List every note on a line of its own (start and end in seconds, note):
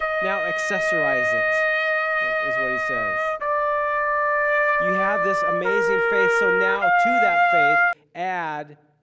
0.00 3.40 D#5
3.40 5.64 D5
5.64 6.77 A#4
6.81 7.93 F5